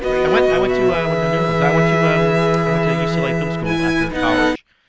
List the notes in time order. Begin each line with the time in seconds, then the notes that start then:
0.00 B3 F#4 B4 D#5
0.48 B2
0.69 E5
0.92 E3 G#4
3.64 E4 G#5
4.11 B3 D#4 F#5
4.30 A4